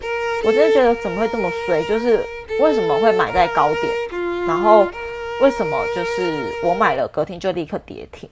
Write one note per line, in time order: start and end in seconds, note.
0.01 0.42 A#4
0.42 0.80 A4
0.80 2.45 A#4
2.48 3.26 A4
3.26 4.08 A#4
4.11 4.92 F4
4.92 6.98 A#4